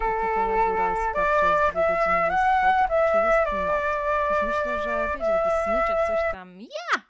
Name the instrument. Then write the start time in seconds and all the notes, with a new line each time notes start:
flute
0.00 A4
1.14 D5
1.74 E5
2.29 F#5
2.88 E5
3.45 D5
5.19 E5